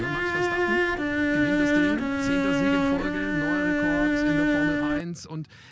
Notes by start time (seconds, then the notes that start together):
0.00 F4
0.97 D4
1.99 C#4
3.01 D4